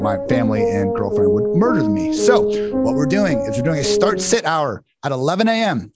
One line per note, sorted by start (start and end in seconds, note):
0.00 0.27 C#4
0.29 0.55 C4
0.55 1.08 A#3
1.08 1.63 G#3
1.65 2.16 D#4
2.16 2.70 G#3
2.71 3.26 C4
3.29 3.82 C#4
3.82 4.09 G#3
4.09 4.36 F#3